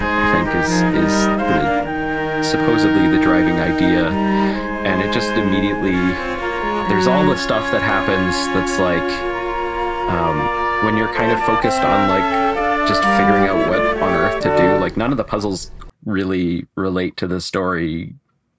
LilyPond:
<<
  \new Staff \with { instrumentName = "flute" } { \time 4/4 \tempo 4 = 129 c''4 ais'4 dis''4 f''4 | g''1~ | g''8. ais''4 gis''2~ gis''16~ | gis''4.~ gis''16 ais''2 gis''16~ |
gis''1 | ais''1 | a''4 g''4 a''8 g''8 f''8 e''8 | f''4 e''8 d''8 e''4 d''4 | }
  \new Staff \with { instrumentName = "oboe" } { \time 4/4 gis'4 g'8 gis'8 ais'4 c''8 ais'8~ | ais'1~ | ais'4.~ ais'16 c''2~ c''16~ | c''8. cis''2.~ cis''16~ |
cis''1~ | cis''2 d''2 | c''8 d''8 e''2 d''4~ | d''4 cis''8 d''8 cis''4 a'4 | }
  \new Staff \with { instrumentName = "cello" } { \time 4/4 dis'2.~ dis'8 d'8 | dis'1~ | dis'1~ | dis'8. f'2 fis'4 f'16~ |
f'1~ | f'1~ | f'4 c''8 ais'8 a'2 | ais'8 g'8 e'8 f'8 g'4 fis'4 | }
  \new Staff \with { instrumentName = "cello" } { \time 4/4 gis4 dis8 f8 g4 gis8 ais8 | dis2. dis'4~ | dis'8. g4 gis2~ gis16~ | gis8. cis'8 c'8 ais8 gis8 fis4 cis'16~ |
cis'2.~ cis'8. ais16~ | ais1 | a8 ais8 c'4 cis'4 d'4 | g4 a2 d4 | }
>>